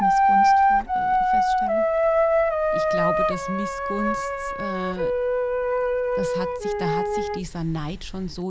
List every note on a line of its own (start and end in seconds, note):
0.00 0.82 G5
0.86 1.67 F#5
1.67 2.50 E5
2.50 3.30 D#5
3.30 4.95 C#5
4.97 6.60 B4
6.60 7.42 G#4